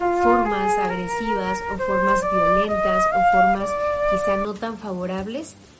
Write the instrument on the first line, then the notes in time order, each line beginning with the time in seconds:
flute
0.00 F4
0.44 G#4
0.88 A#4
1.78 C5
2.21 D5
2.67 D#5
3.11 F5
3.58 D5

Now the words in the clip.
formas agresivas o formas violentas o formas quizá no tan favorables